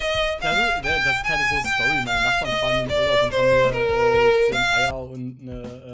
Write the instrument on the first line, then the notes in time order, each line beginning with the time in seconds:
violin
0.00 D#5
0.41 F5
0.83 G5
1.23 G#5
1.64 G5
2.06 F5
2.44 D#5
2.89 D5
3.30 C5
3.72 A#4
4.52 F5